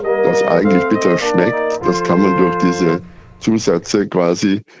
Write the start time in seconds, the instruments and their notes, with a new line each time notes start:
0.00 tuba G3, horn A#4, trumpet D#5
0.06 trombone A#3
0.62 tuba A3, trombone C4, horn C5, trumpet F5
0.93 trumpet D#5
1.19 tuba A#3, trombone D4, horn A#4, trumpet D5
1.50 trombone D#4
1.81 tuba F3, trombone F4, horn A4, trumpet C5